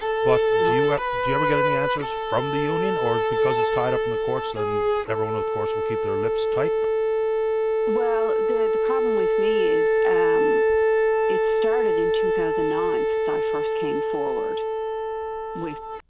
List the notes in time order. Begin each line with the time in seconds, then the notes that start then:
0.00 A4
0.98 B4
2.01 A4
4.55 G#4
5.06 A4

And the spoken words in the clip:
But do you do you ever get any answers from the union, or because it's tied up in the courts, then everyone, of course, will keep their lips tight? Well, the the problem with me is um, it started in 2009 since I first came forward with